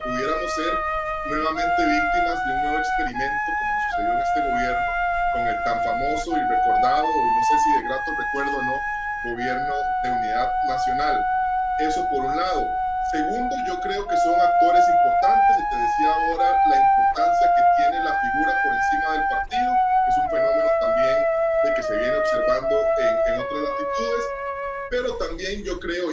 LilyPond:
\new Staff \with { instrumentName = "flute" } { \time 4/4 \tempo 4 = 77 dis''2 f''4 fis''4 | gis''4 f''2. | fis''4 a''4 gis''2 | fis''1~ |
fis''2 f''4. g''8 | gis''4 g''4 f''4 g''4~ | g''4 fis''4 e''2 | dis''4 e''4 cis''2 | }